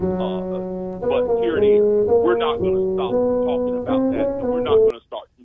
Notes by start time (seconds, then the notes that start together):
0.00 F#3
1.02 B3
1.27 A#3
1.55 G#3
2.07 A#3
2.60 F#3
3.09 B3
3.87 C4
4.17 C#4
4.41 B3
4.68 A3